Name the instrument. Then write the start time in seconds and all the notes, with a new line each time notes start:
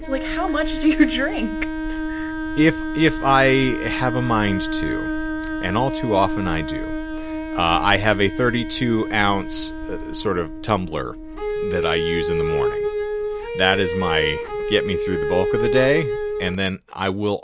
viola
0.00 D#4
11.37 G#4
13.42 A#4
14.47 G#4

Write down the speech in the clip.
Like, how much do you drink? if if I have a mind to, and all too often I do. Uh, I have a 32 ounce uh, sort of tumbler that I use in the morning. That is my get me through the bulk of the day, and then I will